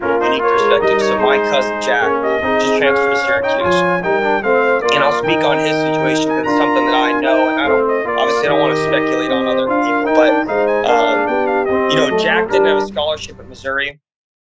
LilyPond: <<
  \new Staff \with { instrumentName = "trumpet" } { \time 4/4 \tempo 4 = 149 ais'8 c''8 cis''4 dis''8 cis''8 c''4~ | c''4 cis''8 dis''4. f''4~ | f''8 g''8 gis''4 g''4 f''4 | d''4 g''2~ g''8 gis''8 |
ais''4. gis''8 g''4 f''8 dis''8 | d''4 dis''2. | f''4 g''4 f''8 gis''8 f''4 | g''8 f''8 dis''4. d''16 c''16 ais'4 | }
  \new Staff \with { instrumentName = "horn" } { \time 4/4 f'4 ais'2 gis'4~ | gis'4. g'8 gis'2 | cis''2 ais'4 c''4 | ais'1~ |
ais'2. c''4 | ais'2. c''4~ | c''8 ais'4. c''4 ais'8 gis'8 | g'2 a'4 g'4 | }
  \new Staff \with { instrumentName = "trombone" } { \time 4/4 cis'8 dis'8 f'4 dis'2~ | dis'4 cis'4 dis'4 cis'4~ | cis'8 dis'8 f'4 dis'8 d'8 c'4 | f'4 dis'2. |
f'2 dis'4 c'4 | f'4 g'2. | f'4 dis'8 d'8 dis'4 d'4~ | d'4 c'4 a4 d'4 | }
  \new Staff \with { instrumentName = "tuba" } { \time 4/4 ais4. gis8 g4 gis4~ | gis4 ais4 c'4 cis'4~ | cis'4 f4 g4 a4 | ais4 dis2 dis'4 |
d'2 dis'4 a4 | ais4 dis4 dis'4 c'4 | d'4 dis'4 gis4 ais4 | b4 c'4 fis4 g4 | }
>>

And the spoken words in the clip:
unique perspective. So my cousin Jack just transferred to Syracuse. And I'll speak on his situation because it's something that I know and I don't, obviously I don't want to speculate on other people, but, um, you know, Jack didn't have a scholarship at Missouri.